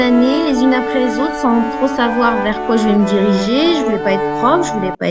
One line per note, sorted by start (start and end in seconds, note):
0.00 0.50 C#4
0.00 0.50 E4
0.00 1.98 A4
0.00 0.50 E5
0.50 3.48 D4
0.50 1.50 D4
0.50 1.98 F#5
1.50 1.98 C#4
1.98 2.48 B3
1.98 2.47 B4
1.98 2.48 G5
2.50 2.99 A3
2.50 3.00 F#4
2.50 2.97 F#5
2.97 3.48 G3
2.97 3.49 B4
2.97 3.96 E5
3.48 3.98 A3
3.48 3.98 C#4
3.48 4.95 A4
3.96 4.95 D3
3.96 4.95 D4
3.96 4.95 F#5